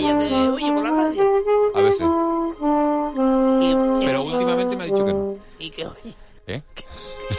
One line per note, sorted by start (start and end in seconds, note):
0.00 0.28 D4
0.28 0.57 C4
0.58 0.86 D4
0.86 1.14 D#4
1.14 1.43 G4
1.43 1.71 G#4
1.72 1.96 G4
1.96 2.53 E4
2.58 3.13 D4
3.13 4.26 C4
4.26 4.82 B3
4.82 5.39 G3